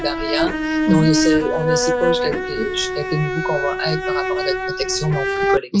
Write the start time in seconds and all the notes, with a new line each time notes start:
0.00 E4
0.50 D#4
1.40 B3
2.34 F#4
5.12 G4